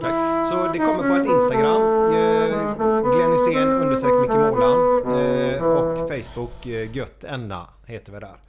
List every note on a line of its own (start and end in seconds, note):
0.00 0.76 E4
0.78 0.99 D#4
0.99 1.24 C#4
1.25 1.50 B3
1.51 2.49 A3
2.49 2.74 G#3
2.78 3.02 A3
3.02 3.52 B3
3.52 4.01 C4
4.01 4.27 B3
4.27 4.52 A3
4.53 5.02 B3
5.02 5.53 B2
5.58 6.08 E3